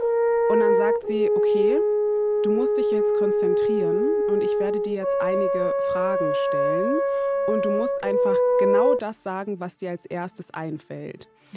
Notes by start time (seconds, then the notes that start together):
0.00 A#4
1.03 G#4
5.00 C#5
8.02 B4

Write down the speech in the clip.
Und dann sagt sie, okay, du musst dich jetzt konzentrieren und ich werde dir jetzt einige Fragen stellen und du musst einfach genau das sagen, was dir als erstes einfällt.